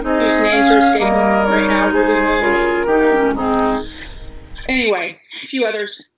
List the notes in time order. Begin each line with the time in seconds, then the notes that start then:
0.00 C4 D#4 G#4 D#5
0.50 C#4 F5
0.96 G3 A#3 A#4 D#5
1.45 D#4 C#5
1.92 G#3 G#4 C5
2.39 C#3 F4 A#4
2.86 D#3 D#4 G4
3.12 C#4
3.34 G#2 C4 D#4 G#4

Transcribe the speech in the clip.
whose names are escaping me right now Ruby Moone and um, anyway, a few others.